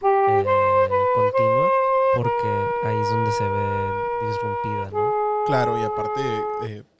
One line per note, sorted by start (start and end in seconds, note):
0.01 0.44 G4
0.44 0.88 C5
0.88 1.32 B4
1.32 2.20 C5
2.21 4.87 A#4
4.91 6.67 G#4